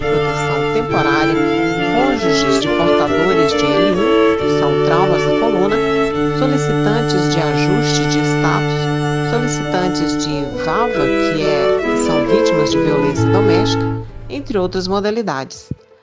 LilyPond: <<
  \new Staff \with { instrumentName = "violin" } { \time 4/4 \tempo 4 = 137 f''2 g''4 f''4~ | f''4 e''4 d''4 e''4 | d''4 cis''4 d''2~ | d''4 e''4 fis''2~ |
fis''1~ | fis''1~ | fis''4 e''4 d''4 e''8 d''8 | c''4 b'4 a'2 | }
  \new Staff \with { instrumentName = "clarinet" } { \time 4/4 a'1~ | a'4. g'8 f'4 ais'8 a'8~ | a'8 g'8 a'2.~ | a'1~ |
a'1~ | a'1 | b'2 a'4 e'4~ | e'4. d'8 cis'2 | }
  \new Staff \with { instrumentName = "viola" } { \time 4/4 d'2 e'2 | d'4 cis'4 d'4. cis'8 | d'4 e'4 fis'2~ | fis'4 cis'4 d'2~ |
d'1~ | d'1~ | d'4 e'4 fis'4 b4 | a4 gis4 e2 | }
  \new Staff \with { instrumentName = "tuba" } { \time 4/4 d2 cis4 d8 e8 | f8 g8 a4 ais8 a8 g8 a8 | ais4 a4 d2 | d'4 a4 d2~ |
d1~ | d2 d'4. cis'8 | b8 a8 g4 fis4 gis4 | a4 e4 a,2 | }
>>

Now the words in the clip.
proteção temporária, cônjuges de portadores de L1, que são traumas da coluna, solicitantes de ajuste de status, solicitantes de VAVA, que, é, que são vítimas de violência doméstica, entre outras modalidades.